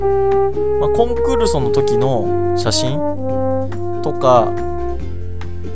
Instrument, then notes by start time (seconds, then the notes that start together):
horn
0.00 G4
0.53 G#4
1.06 A#4
1.58 G#4
2.13 F4
2.65 D#4
2.89 D4
3.15 C4
3.67 F4